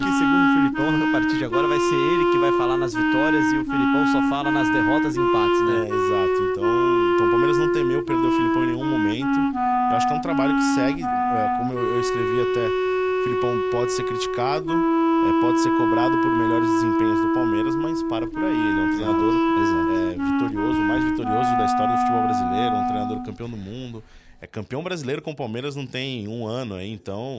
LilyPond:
\new Staff \with { instrumentName = "clarinet" } { \time 4/4 \tempo 4 = 82 cis'4 dis'4 f'2 | dis'4 cis'4 dis'4 f'4 | fis'4 f'2 e'4 | dis'8 cis'8 b4 cis'4 b4 |
fis'1 | e'1~ | e'4 dis'4 e'4. cis'8 | dis'4 b2. | }